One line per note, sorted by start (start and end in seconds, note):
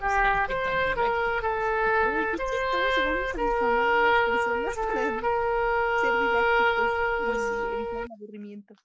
0.00 0.48 G4
0.48 0.96 C5
0.96 1.42 A#4
1.42 2.37 A4
2.38 3.33 C5
3.37 4.76 A#4
4.76 5.22 A4
5.22 8.07 A#4